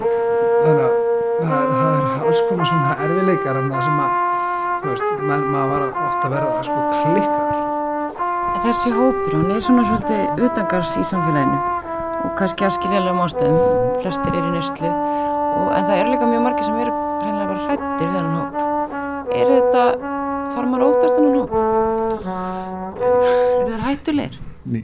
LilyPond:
\new Staff \with { instrumentName = "trombone" } { \time 4/4 \tempo 4 = 81 ais2 c'4 ais8 f'8 | g'4 f'4. g'16 gis'16 g'4 | f'8 dis'8 d'2 f'4 | g'4 f'8 d'8 e'4 f'4 |
e'4 f'4 b4 cis'4 | d'1 | cis'4 d'8 cis'8 b4 cis'4 | b4 a4 fis4 b4 | }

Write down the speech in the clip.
þannig að það er, það er alls konar svona erfileikar sem að veist, man, maður var ofta að verða sko klikkar Þessi hópur, hann er svona svolítið utangars í samfélaginu og kannski afskiljaðlega ástæðum, flestir er í neyslu en það eru líka mjög margir sem eru hreinlega bara hrættir við hann hóp er þetta, þarf maður óttast hann hóp? Er það hættulegir?